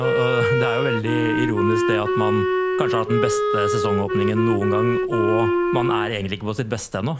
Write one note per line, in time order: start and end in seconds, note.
0.00 1.02 A#4
1.03 1.53 D#4
1.53 2.02 F4
2.02 3.04 F#4
3.05 4.06 G#4
4.06 4.31 F#4
4.33 4.58 F4
4.58 5.08 F#4
5.08 6.10 F4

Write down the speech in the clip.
og det er jo veldig ironisk det at man kanskje har hatt den beste sesongåpningen noen gang, og man er egentlig ikke på sitt beste ennå.